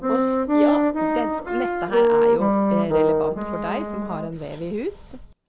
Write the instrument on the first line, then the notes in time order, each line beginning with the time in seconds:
bassoon
0.00 C4
0.46 D4
0.94 D#4
1.45 F4
1.91 A#3
2.38 G3
2.88 D#3
3.34 G#3